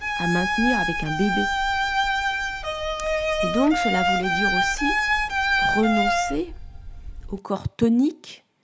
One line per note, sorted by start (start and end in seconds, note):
0.00 1.05 G#5
1.05 2.63 G5
2.63 3.69 D#5
3.70 4.23 F5
4.23 4.76 G5
4.77 5.29 G#5
5.29 5.82 G5
5.82 6.35 F5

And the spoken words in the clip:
à maintenir avec un bébé. Mais donc cela voulait dire aussi renoncer au corps tonique